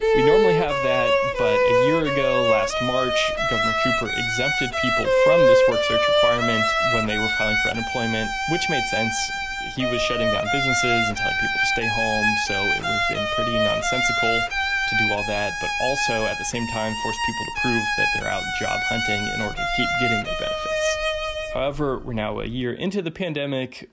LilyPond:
\new Staff \with { instrumentName = "violin" } { \time 4/4 \tempo 4 = 89 a'4 cis''4 b'4 cis''4 | dis''4 e''4 fis''4 e''8 c''8~ | c''8 d''4 e''4 fis''4 g''8~ | g''2~ g''8 dis''4 f''8~ |
f''8 g''4 gis''4 g''8 f''8 dis''8~ | dis''8 f''4 g''4 gis''4.~ | gis''8 ais''4. gis''4 fis''4~ | fis''4 f''4 dis''2 | }